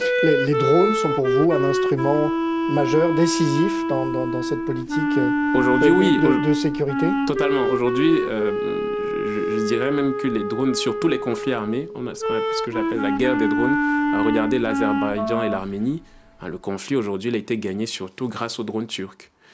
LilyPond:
\new Staff \with { instrumentName = "clarinet" } { \time 4/4 \tempo 4 = 123 b'4 a'4. g'8 fis'4 | e'1~ | e'2 d'2~ | d'2 cis'4 g'4 |
fis'4 gis'2.~ | gis'1~ | gis'4 a'4 e'8 cis'8 d'4~ | d'2 cis'4 a4 | }